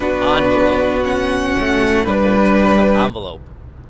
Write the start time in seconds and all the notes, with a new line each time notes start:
0.00 B3 D4 F#4 B4
1.03 C#4 F#5
1.59 A3
2.04 G3 D4 B4